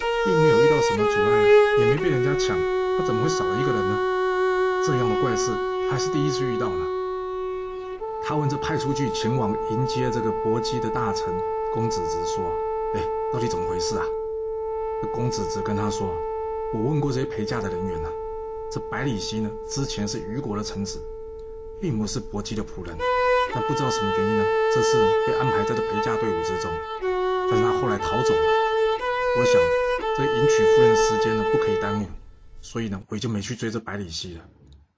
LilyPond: \new Staff \with { instrumentName = "violin" } { \time 4/4 \tempo 4 = 60 ais'4 gis'4 fis'2~ | fis'1 | a'1~ | a'1~ |
a'1~ | a'2. b'8 a'8~ | a'2. fis'4 | a'4 b'4 a'2 | }